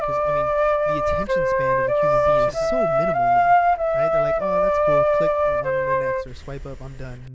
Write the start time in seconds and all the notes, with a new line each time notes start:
0.00 D5
1.27 C5
1.88 D5
2.53 E5
3.13 F5
3.77 E5
4.39 D5
5.63 C5